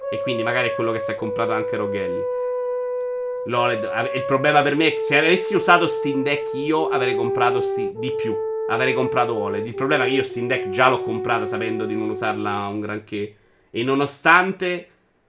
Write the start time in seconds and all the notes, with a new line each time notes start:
0.00 C#5
1.18 B4
3.53 C#5
4.73 A4
6.75 G4
7.95 A4
9.72 G4
10.28 F#4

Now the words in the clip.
E quindi magari è quello che si è comprato anche Roghelli. L'OLED. Il problema per me è che se avessi usato Steam Deck io avrei comprato sti- di più. Avrei comprato OLED. Il problema è che io Steam Deck già l'ho comprata sapendo di non usarla un granché. E nonostante